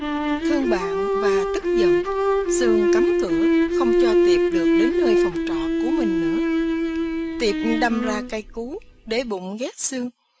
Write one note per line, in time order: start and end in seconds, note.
0.00 0.40 D4
0.40 0.61 E4
0.63 0.79 F4
0.79 1.60 G4
1.63 2.04 F4
2.04 2.45 G4
2.45 3.26 F4
3.29 3.69 E4
3.69 4.51 F4
4.51 4.91 E4
4.91 5.32 F4
5.32 7.47 E4
7.47 7.87 D#4
7.88 8.29 B3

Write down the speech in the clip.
Thương bạn và tức giận, Sương cắm cửa, không cho Tiệp được đến nơi phòng trọ của mình nữa. Tiệp đâm ra cây cú, để bụng ghét Sương,